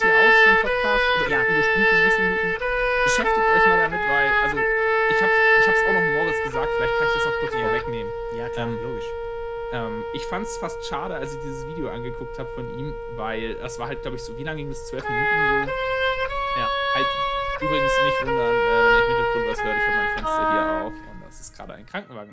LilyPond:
\new Staff \with { instrumentName = "oboe" } { \time 4/4 \tempo 4 = 92 a'4 b'4 a'2 | b'4 a'4 gis'4 a'4~ | a'2 ais'4. a'8 | ais'1~ |
ais'1~ | ais'2. gis'4 | c''4 cis''2 c''4 | ais'2 gis'4 dis'4 | }